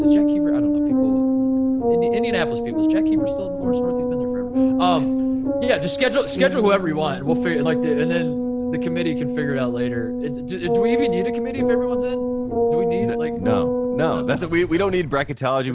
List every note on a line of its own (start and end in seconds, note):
0.00 0.89 D4
0.89 1.80 C4
1.80 2.71 A#3
2.71 3.16 D#4
3.17 3.62 C#4
3.62 4.53 B3
4.53 5.44 C4
5.45 6.35 C#4
6.35 7.26 F#3
7.26 10.66 B3
10.66 11.57 A#3
11.58 12.49 B3
12.50 13.41 A#3
13.42 14.33 B3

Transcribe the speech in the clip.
Is Jack Keefer? I don't know. People, Indi- Indianapolis people. Is Jack Keefer still in Lawrence North? He's been there forever. Um, yeah, just schedule schedule whoever you want, and we'll figure like the and then the committee can figure it out later. It- Do, do we even need a committee if everyone's in? Do we need like no, no, that's we, we don't need bracketology.